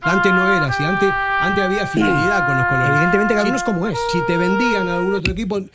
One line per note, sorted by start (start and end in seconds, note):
0.01 0.67 F4
0.68 1.98 G4
1.99 3.92 F4
3.92 5.20 A#4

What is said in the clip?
antes no era así. Antes, antes había fidelidad con los colores. Evidentemente cada Si- uno es como es. Si te vendían a algún otro equipo,